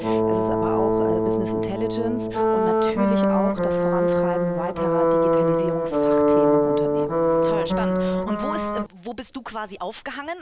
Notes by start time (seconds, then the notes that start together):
0.00 A2
2.33 A3
2.96 G3
3.56 F3
4.74 E3
5.89 D3
7.07 E3
7.68 F#3
8.25 G#3